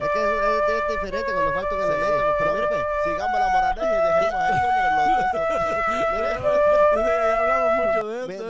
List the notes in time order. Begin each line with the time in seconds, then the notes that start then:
0.00 D5
1.10 C#5
1.61 D5
3.19 F#5
3.78 E5
4.30 F#5
5.32 E5
6.43 D5
6.96 E5